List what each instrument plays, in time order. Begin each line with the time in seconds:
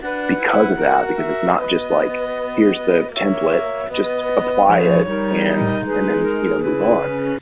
0.00 cello D4, clarinet F#4 F#5, saxophone B4
0.38 cello E4
0.74 cello F#4, saxophone A#4
1.16 clarinet E5
1.55 cello B3, saxophone B4, clarinet D#5
3.08 cello A#3, saxophone C#5, clarinet E5
3.88 cello B3, saxophone B4, clarinet D#5
4.67 cello F3, clarinet G#4 C#5
5.06 cello G3, clarinet D#4, saxophone A#4
5.45 clarinet D#5
5.80 cello G#3, saxophone G#4, clarinet B4
6.23 clarinet A#4
6.60 cello C#3, clarinet E4 B4
7.00 clarinet C#4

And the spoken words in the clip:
because of that. Because it's not just like here's the template, just apply it and right. and then you know move on.